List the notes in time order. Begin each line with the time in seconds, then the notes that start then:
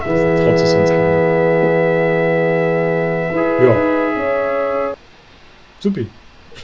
0.00 E3 B3 G#4 E5
3.30 E4 B4
3.36 G#4
3.73 D#4
4.16 C#4 C#5